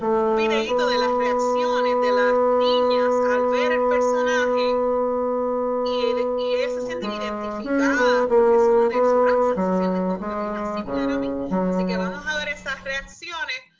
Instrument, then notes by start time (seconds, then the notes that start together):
bassoon
0.00 A3
0.66 B3
7.01 G#3
7.63 C#4
7.96 B3
8.28 A#3
8.91 B3
9.55 F#3
10.20 G#3
10.85 C#3
11.50 F#3